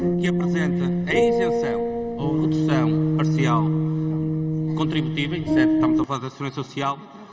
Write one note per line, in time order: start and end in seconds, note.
0.00 1.09 F3
1.12 2.20 A#3
2.20 5.46 D#3
5.46 6.01 D#4